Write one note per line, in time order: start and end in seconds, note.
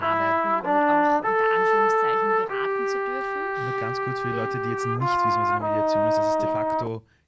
0.01 0.63 E4
0.64 1.23 D4
1.23 2.48 A4
2.49 4.99 G4
5.00 5.61 F4
5.61 6.86 D#4